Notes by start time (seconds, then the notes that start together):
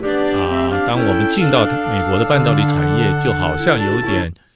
0.00 B3 D4 G4 D5
0.47 C4 E5
0.70 D4 F5
0.91 C#4 E4 A4 G5
1.39 D4 F5
2.31 D3
2.77 F#5
3.59 E4
3.77 D4 F#4 A5
4.03 C#4 E4